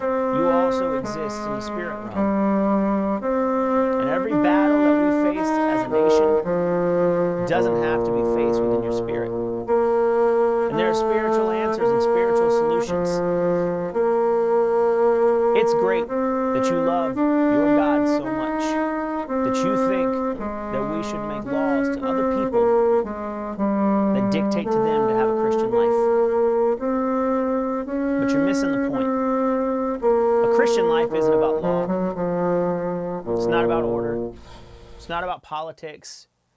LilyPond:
\new Staff \with { instrumentName = "bassoon" } { \time 4/4 \tempo 4 = 56 c'4 gis4 g4 c'4 | d'4 dis'8 dis8 f4 ais,4~ | ais,4 ais4 a4 ais4 | f4 ais2 c'4 |
d'4 dis'4 c'4 gis4 | cis'8 c'8 ais8 gis8 g4 a4 | ais4 c'4 cis'4 c'4 | ais4 dis8 f16 fis16 f4 ais,4 | }